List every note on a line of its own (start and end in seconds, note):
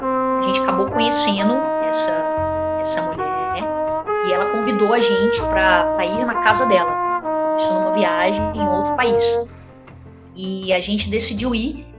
0.00 0.90 C4
0.91 1.36 D4
1.37 3.17 D#4
3.17 3.59 F#4
3.59 4.04 D#4
4.06 4.96 G#4
4.97 5.40 A#4
5.40 6.30 D#4
6.33 7.23 F4
7.23 8.55 D#4
8.55 9.00 D4
9.00 9.45 A#3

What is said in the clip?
A gente acabou conhecendo essa essa mulher e ela convidou a gente para ir na casa dela. Isso numa viagem em outro país. E a gente decidiu ir.